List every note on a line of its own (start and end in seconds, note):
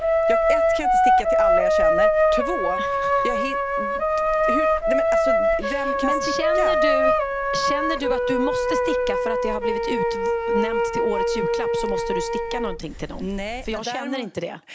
0.00 0.80 E5
0.81 1.21 F#5
1.23 1.59 E5
1.59 2.39 D#5
2.39 3.99 C#5
3.99 4.79 D#5
4.81 5.61 E5
5.61 6.40 C#5
6.40 7.19 D#5
7.19 7.99 C#5
8.01 9.60 B4
9.60 12.80 A#4